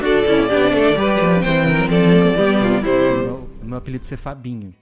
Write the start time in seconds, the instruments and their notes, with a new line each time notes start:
0.00 cello D4, viola F#4, violin A4 D5
0.26 cello C#4, viola E4
0.48 cello B3, viola D4, violin G4
0.71 cello A3, violin A4
0.96 cello G3, viola G4, violin B4
1.20 cello F3
1.41 cello E3, viola C4, violin C5 G5
1.67 violin A#4
1.87 cello F3, violin A4 D5
2.36 cello G3, viola B3, violin G4
2.61 violin F4
2.81 cello C3, viola G3, violin E4 C5